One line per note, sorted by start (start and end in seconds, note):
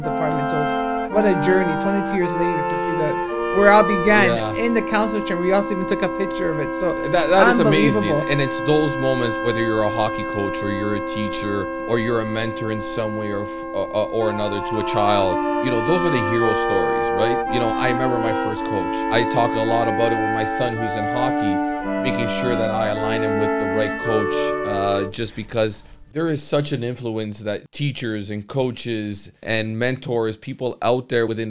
0.00 1.09 A3
0.00 1.11 C4
0.00 1.08 C5
0.00 1.09 F5
1.08 2.18 G3
1.08 1.64 D4
1.08 2.17 A#4
1.08 2.19 G5
1.64 2.18 E4
2.18 3.28 F3
2.18 4.37 F4
2.18 3.27 A4
2.18 3.28 A5
3.27 4.36 A#3
3.27 4.36 D5
3.27 14.19 G5
4.36 14.18 C4
4.36 14.17 E4
4.36 15.28 C5
14.17 17.45 F4
14.17 14.72 F4
14.17 16.38 A5
14.72 15.26 E4
15.28 15.83 D4
15.28 17.45 D5
15.85 16.38 C4
16.38 17.45 A#3
16.38 18.55 G5
17.45 18.53 C4
17.45 20.72 E4
17.45 17.99 C5
18.02 18.57 A#4
18.53 20.71 C#4
18.53 19.64 A5
18.60 21.81 A4
19.65 20.74 G5
20.74 22.36 D4
20.74 21.83 D4
20.74 21.84 F#5
21.81 22.92 G3
21.81 22.90 B4
21.81 24.01 E5
22.36 22.64 C#4
22.64 22.92 B3
22.92 24.00 A3
22.92 24.00 C#4
22.92 25.12 A4
24.00 25.10 D3
24.00 25.10 F#4
24.00 25.10 D5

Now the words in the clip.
departments. So what a journey! Twenty two years later to see that where I began Yeah. in the council chamber. We also even took a picture of it. So That, that is amazing. And it's those moments, whether you're a hockey coach or you're a teacher or you're a mentor in some way or, uh, uh, or another to a child, you know, those are the hero stories, right? You know, I remember my first coach. I talk a lot about it with my son who's in hockey, making sure that I align him with the right coach uh, just because there is such an influence that teachers and coaches and mentors, people out there within